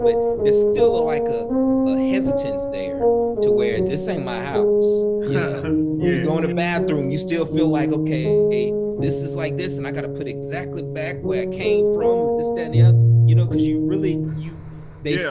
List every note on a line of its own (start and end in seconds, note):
0.00 0.38 A#3
0.38 0.75 G#3
0.76 1.49 A#3
1.49 2.24 C4
2.25 2.99 C#4
2.99 3.35 A#3
3.35 3.73 G#3
3.75 4.50 F#3
4.52 5.26 G#3
5.26 5.62 C#3
5.62 6.00 D#3
6.01 6.75 F3
6.75 7.49 F#3
7.49 8.23 D#3
8.23 8.98 G#3
8.99 11.22 C#3
11.22 11.60 F#3
11.62 11.99 G#3
11.99 12.72 A#3
12.72 13.47 A#2
13.50 14.25 D#3